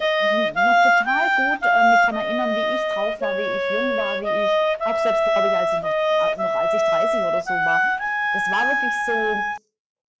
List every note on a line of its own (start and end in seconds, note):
0.00 0.53 D#5
0.55 1.04 F5
1.04 1.57 G5
1.61 2.11 F5
2.11 3.17 D#5
3.20 4.23 C#5
4.23 4.76 D#5
4.79 5.82 E5
5.82 6.35 D#5
6.37 7.43 E5
7.45 7.98 F#5
7.99 9.58 G#5